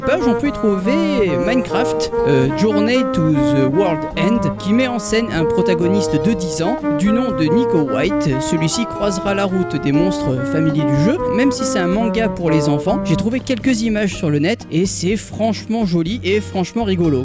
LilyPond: \new Staff \with { instrumentName = "bassoon" } { \time 4/4 \tempo 4 = 145 c'8 ais8 gis4 g4 f4 | dis4 ais4 dis'8 d'8 c'4 | d'4 dis'4 g4 gis4~ | gis4 ais4 dis2 |
dis'8 d'8 c'4 ais4 c'8 d'8 | dis'4 e'2 f'4 | d'4 cis'4 d'4 b4 | c'4 fis4 d4 g4 | }